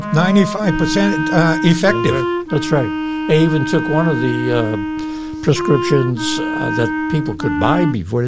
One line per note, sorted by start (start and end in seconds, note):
0.00 0.60 G#3
0.63 1.83 D#4
1.83 2.44 F4
2.45 5.51 D#4
5.52 6.13 F4
6.13 7.35 D#4
7.36 7.95 D4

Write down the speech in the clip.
95% uh, effective. That's right. They even took one of the uh, prescriptions uh, that people could buy before.